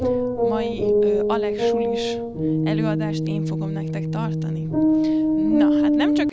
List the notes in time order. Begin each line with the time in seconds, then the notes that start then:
0.00 B3
0.37 A#3
0.79 G#3
1.58 A#3
2.34 D#3
4.73 D#4
5.50 D4